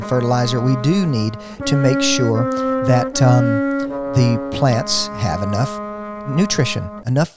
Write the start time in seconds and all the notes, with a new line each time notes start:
0.00 G#3
1.59 C#4
2.33 C4
3.12 C#4
3.87 C#3
4.69 G#3